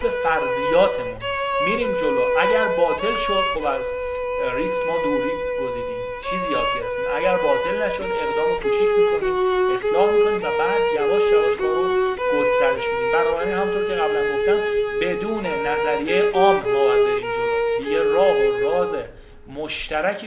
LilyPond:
\new Staff \with { instrumentName = "violin" } { \time 4/4 \tempo 4 = 101 b'2 cis''4 b'4~ | b'4 cis''4 b'2~ | b'2~ b'8 cis''4 b'8~ | b'4. ais'4 gis'4 fis'8~ |
fis'8 gis'4 ais'4 gis'4 fis'8~ | fis'8 b'4 ais'4 gis'4.~ | gis'2 ais'4 gis'8 g'8 | gis'4 ais'4 gis'2 | }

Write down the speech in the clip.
به فرضیاتمون. میریم جلو. اگر باطل شد خب از ریسک ما دوری گزیدیم. چیزی یاد گرفتیم. اگر باطل نشد اقدام کوچیک می‌کنیم اصلاح می‌کنیم و بعد یواش یواش کار رو گسترش میدیم. بنابراین همونطور که قبلا گفتم بدون نظریه عام ما باید بریم جلو. دیگه راه و راز مشترکی